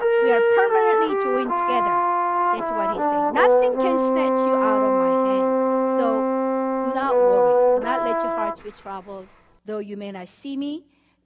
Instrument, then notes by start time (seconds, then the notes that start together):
trombone
0.00 A#4
0.69 A4
1.08 G4
1.48 F4
2.58 E4
2.96 D4
3.35 B3
3.72 C4
7.06 B3
7.82 E4